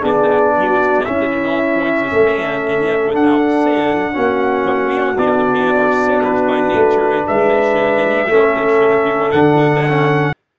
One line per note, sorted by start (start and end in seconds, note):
0.00 1.06 B3
0.00 1.04 D4
0.00 0.52 G#4
0.06 1.05 D5
0.57 1.05 F#4
1.05 3.11 C#4
1.05 2.10 C#4
1.05 2.08 E4
1.05 3.11 E5
2.11 3.14 A3
2.11 4.13 A4
3.11 4.12 D4
3.11 4.16 D4
3.11 5.18 F#5
4.12 5.17 A#3
4.12 5.16 C#4
4.12 7.24 F#4
5.17 6.72 B3
5.17 8.28 D4
5.17 6.21 D5
6.23 7.27 B4
6.73 7.25 A3
7.26 8.26 G#3
7.26 8.29 B4
7.26 9.31 E5
8.26 9.30 A3
8.26 9.33 C#4
8.26 10.33 A4
9.31 10.33 D3
9.31 9.86 D4
9.31 10.33 F#5
9.86 10.33 C#4